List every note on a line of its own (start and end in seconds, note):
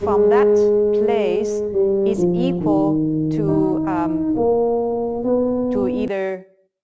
0.00 1.72 G#3
1.72 2.15 G3
2.17 2.60 F3
2.60 3.47 D#3
3.47 4.34 D#4
4.36 5.23 A#3
5.23 6.08 B3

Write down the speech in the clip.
from that place is equal to, um, to either